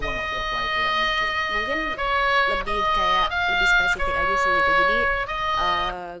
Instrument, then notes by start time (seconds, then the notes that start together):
oboe
0.01 D#5
1.97 C#5
2.66 D#5
3.30 F5
3.98 C#5
5.27 D#5